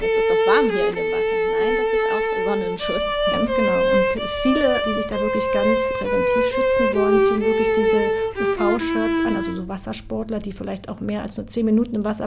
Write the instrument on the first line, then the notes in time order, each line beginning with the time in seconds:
violin
0.00 A4
0.69 G#4
0.94 A4
2.78 D5
3.47 C5
4.16 D5
5.12 C5
6.04 B4
6.50 C5
6.94 G4
7.40 A4
8.35 G4
8.57 F4
8.78 E4